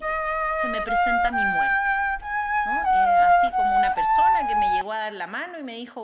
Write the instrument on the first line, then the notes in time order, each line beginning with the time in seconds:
flute
0.00 D#5
0.87 F5
1.31 G5
2.21 G#5
2.84 F#5
3.05 F5
3.50 F#5
3.95 A5
4.39 G#5